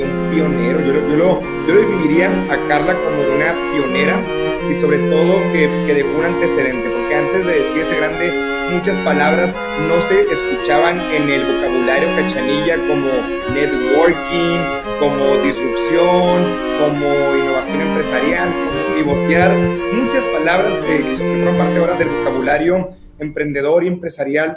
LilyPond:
<<
  \new Staff \with { instrumentName = "violin" } { \time 4/4 \tempo 4 = 85 f'2 ais'2 | c''4 cis''4 dis''8 c''4.~ | c''8 ais'4 cis''4 dis''4 f''8~ | f''8 fis''4 f''4 fis''8 ais''8 gis''8~ |
gis''2. fis''4 | f''4 dis''4 cis''4 dis''4 | f''4 dis''4 cis''4 c''4 | cis''4 dis''8 cis''16 dis''16 c''4 ais'4 | }
  \new Staff \with { instrumentName = "violin" } { \time 4/4 c'2 f'4 cis'8 fis'8~ | fis'8 f'4 ais'4. a'4~ | a'8 f'4 ais'4. gis'4~ | gis'8 ais'4 b'4 cis''4 dis''8~ |
dis''8 cis''4 c''8 cis''4. c''8 | cis''4 c''4 ais'4 gis'8 fis'8 | f'4 ais'8 c''8 f'8 g'8 a'4 | ais'4. a'16 g'16 a'4 f'4 | }
  \new Staff \with { instrumentName = "viola" } { \time 4/4 gis4 a4 ais4 dis'4~ | dis'4 cis'8 ais8 fis'8 f'4. | dis'8 cis'4 f'4 dis'4 cis'8~ | cis'4. gis'4 fis'8 f'8 dis'8 |
f'4 dis'4 f'8 dis'16 f'16 fis'4 | gis'4. fis'8 f'4 dis'4 | cis'4. c'8 cis'8 dis'8 f'4~ | f'4 fis'8 c'8 f'8 dis'8 d'4 | }
  \new Staff \with { instrumentName = "cello" } { \time 4/4 f4. dis8 cis4 fis8 dis8 | a4 ais8 fis8 dis8 f4.~ | f8 ais,4 ais4 c'4 cis'8~ | cis'8 fis4 gis4 ais4 c'8 |
cis'8 ais8 fis8 gis8 cis'4 dis'4 | cis'4 gis4 ais4 c'4 | cis'4 g8 a8 ais4 f4 | ais4 dis4 f4 ais,4 | }
>>